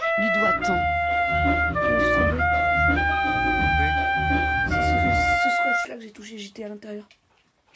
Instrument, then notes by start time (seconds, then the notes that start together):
trumpet
0.00 E5
0.61 F5
1.74 D5
2.38 F5
2.95 G5
4.70 F5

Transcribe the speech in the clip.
lui doit tant. Je me suis trompée. C'est ce, ce scotch-là que j'ai touché, j'étais à l'intérieur.